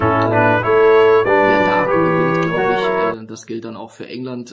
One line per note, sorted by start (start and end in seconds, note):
0.00 0.63 A2
0.00 0.30 C#4
0.00 0.62 E4
0.00 0.30 A4
0.30 0.61 D4
0.30 0.63 B4
0.61 1.25 A3
0.61 1.25 E4
0.61 1.25 A4
0.61 1.24 C#5
1.24 1.57 G3
1.24 1.86 D4
1.24 2.50 B4
1.24 1.87 D5
1.58 1.89 F#3
1.86 2.49 G4
1.86 3.14 C#5
1.92 2.52 E3
2.50 3.14 F#3
2.50 3.13 A#4
2.56 2.82 F#4
2.82 3.14 E4